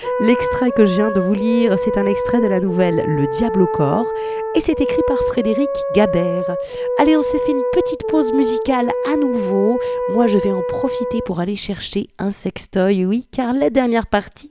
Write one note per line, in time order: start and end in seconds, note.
0.02 0.67 B4
0.67 1.33 C#5
1.35 2.66 B4
2.66 4.66 A4
4.68 5.34 B4
5.34 6.67 C#5
6.68 8.00 B4
8.00 8.66 A4
8.66 11.33 B4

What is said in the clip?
L'extrait que je viens de vous lire, c'est un extrait de la nouvelle Le diable au corps, et c'est écrit par Frédéric Gabert. Allez, on se fait une petite pause musicale à nouveau. Moi, je vais en profiter pour aller chercher un sextoy, oui, car la dernière partie